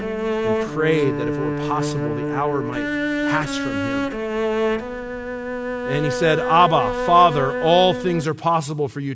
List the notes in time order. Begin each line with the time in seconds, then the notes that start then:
0.00 A3
0.66 D3
2.73 D4
3.44 C#4
4.11 A3
4.79 B3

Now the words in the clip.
and prayed that if it were possible, the hour might pass from him. And he said, Abba, Father, all things are possible for you.